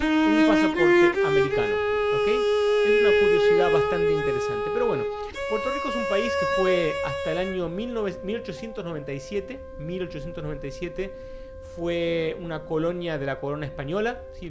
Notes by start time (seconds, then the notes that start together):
0.00 D#4
0.75 F4
1.14 G4
1.50 G#4
5.34 C#5
7.58 C5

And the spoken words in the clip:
un pasaporte americano. ¿ok? Es una curiosidad bastante interesante. Pero bueno, Puerto Rico es un país que fue hasta el año 1897, 1897 fue una colonia de la corona española, ¿sí?